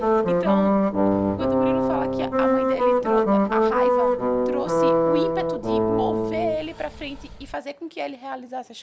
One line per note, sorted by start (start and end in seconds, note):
0.00 0.23 A3
0.24 0.44 F3
0.44 0.90 G3
0.93 1.37 G2
1.37 2.30 C3
2.30 2.77 C4
2.77 3.00 B3
3.04 3.25 A3
3.25 3.48 G3
3.48 3.71 A3
3.71 4.17 B3
4.17 4.63 B2
4.65 5.58 E3
5.62 6.55 A2